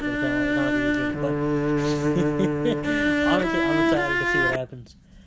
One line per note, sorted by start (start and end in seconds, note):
0.00 1.14 D4
1.14 2.83 D3
2.83 3.41 D4
3.42 3.97 E4
3.97 4.54 F4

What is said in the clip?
Was kind of like, kind of like we were dreaming. But honestly, I'm excited to see what happens.